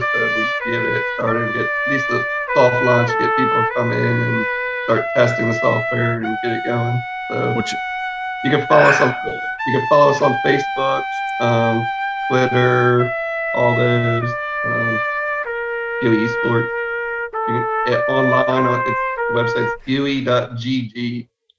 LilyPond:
\new Staff \with { instrumentName = "trumpet" } { \time 4/4 \tempo 4 = 97 d''4 b'4 d''2 | b'4 a'4 b'2 | e''2 fis''2~ | fis''2.~ fis''8 a''8~ |
a''8 g''2.~ g''8~ | g''4 e''2 d''4~ | d''4 ais'2. | a'4 d''4 c''4 ais'4 | }